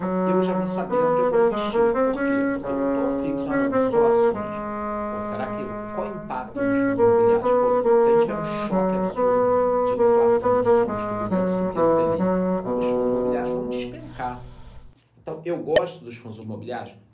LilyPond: \new Staff \with { instrumentName = "bassoon" } { \time 4/4 \tempo 4 = 138 fis2 b4 ais8 gis8 | ais8 c'8 cis'4 cis2 | cis'8 c'8 ais4 gis2~ | gis2. cis'4 |
ais4 b4 ais4 gis4 | fis4 b2 ais4 | b8 ais8 gis4 fis4 e4 | fis4 b,2. | }